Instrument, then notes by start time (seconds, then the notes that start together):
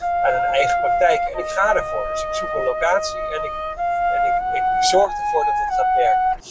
flute
0.00 F5
1.32 D#5
3.76 F5
4.39 F#5
5.06 G#5
5.69 F#5